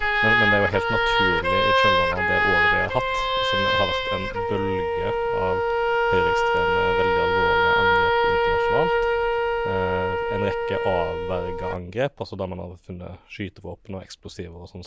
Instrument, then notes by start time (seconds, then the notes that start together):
oboe
0.00 G#4
0.73 A#4
1.43 C5
2.16 G#4
2.89 C5
4.34 A#4